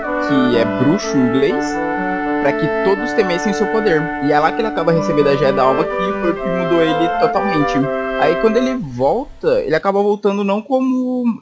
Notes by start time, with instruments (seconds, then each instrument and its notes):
0.00 bassoon B3, clarinet D4, oboe F#4, flute D5
0.26 bassoon A3
0.50 bassoon G3, oboe B4, flute E5
1.00 bassoon A3, clarinet C#4, oboe A4
1.46 bassoon D3, clarinet D4, flute F#5
1.73 bassoon E3
1.96 bassoon F#3
2.24 bassoon D3
2.45 bassoon A3, flute E5
2.70 clarinet C#4
2.93 bassoon D3, clarinet D4, flute F#5
4.88 bassoon G3, oboe B4, flute D5
5.18 bassoon F#3
5.41 bassoon G3, clarinet G4
5.60 bassoon A3, oboe C5
5.89 bassoon B3, oboe D5
6.08 bassoon G3, oboe B4
6.35 bassoon C4, oboe C5, flute E5
6.84 bassoon B3, clarinet A4, flute F5
7.11 bassoon A3
7.33 bassoon B3, clarinet G4, oboe D5, flute G5
7.59 flute F5
7.81 bassoon C4, oboe C5, flute E5